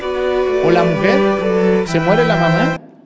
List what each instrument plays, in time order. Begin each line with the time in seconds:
0.00 cello B3, viola F#4, violin B4 D5
0.46 cello A3
0.91 cello G3, viola G4
1.39 cello F#3, viola A4
1.85 cello E3, viola B4, violin E5 G5
2.36 viola C5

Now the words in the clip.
¿O la mujer? Se muere la mamá